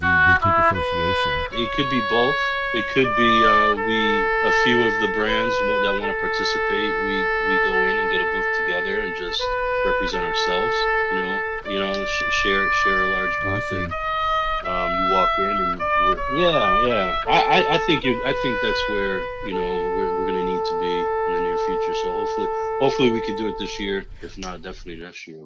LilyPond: \new Staff \with { instrumentName = "oboe" } { \time 4/4 \tempo 4 = 80 fis'8 e'8 b'4 cis''2 | d''4 a'2 b'4 | a'1~ | a'8 b'4 a'2 d''8~ |
d''2~ d''8 dis''4 e''8~ | e''4 d''8 cis''8 d''8 e''8 a'4 | b'2 a'2~ | a'1 | }